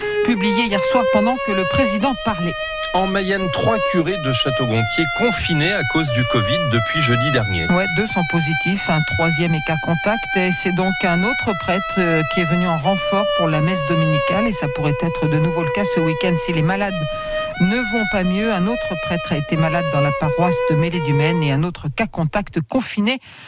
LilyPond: \new Staff \with { instrumentName = "violin" } { \time 4/4 \tempo 4 = 89 gis'8 ais'8 c''4 cis''4 dis''4~ | dis''4 cis''4 dis''4 f''4 | fis''4 d''4 e''4 fis''4 | g''4 fis''4 g''2 |
fis''4 e''2 d''4 | cis''4. b'2~ b'8~ | b'4 dis''4 fis''4 dis''4~ | dis''4 cis''4 b'4 ais'4 | }